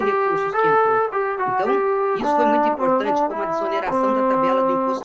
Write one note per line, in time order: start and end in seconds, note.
0.00 0.53 G4
0.53 1.08 A4
1.12 1.38 G4
1.38 1.65 F#4
1.65 2.21 G4
2.22 2.77 D4
2.77 3.04 C4
3.04 3.30 D4
3.30 3.85 E4
3.89 5.00 C4